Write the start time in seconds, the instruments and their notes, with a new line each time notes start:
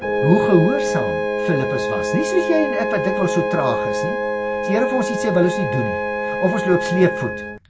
0.00 tuba G#3, trombone D#4, horn C5, trumpet G#5